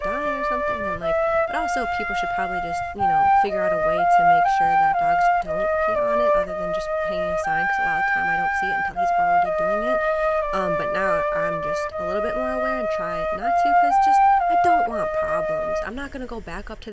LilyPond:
\new Staff \with { instrumentName = "flute" } { \time 4/4 \tempo 4 = 121 d''2 e''4 f''4~ | f''2 g''4 dis''4 | f''4 g''4 f''4 dis''4 | d''4 dis''2 g''4~ |
g''2 f''4 dis''4~ | dis''4 d''2. | dis''2. f''4 | g''4 f''4 dis''2 | }